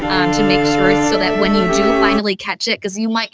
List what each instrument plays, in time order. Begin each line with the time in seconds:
0.00 cello D3, viola D4, violin A4 F5
1.10 cello A3, violin E5
1.66 viola C#4, violin G4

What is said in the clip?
Um, to make sure so that when you do finally catch it, because you might